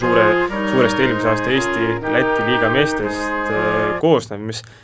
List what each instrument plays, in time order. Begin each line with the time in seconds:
0.00 bassoon F3, clarinet F4, oboe G#4, flute C5
0.48 bassoon G3, clarinet D#4, oboe A#4, flute C#5
1.01 bassoon G#3, flute C5
1.24 oboe G#4
1.51 bassoon C#3, clarinet F4, flute A#4
2.00 bassoon D#3, clarinet D#4, oboe G4
3.02 bassoon G#3, oboe G#4, flute C5
3.50 bassoon F3, clarinet F4, flute D5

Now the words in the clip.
suure, suuresti eelmise aasta Eesti-Läti liiga meestest äh, koosnev, mis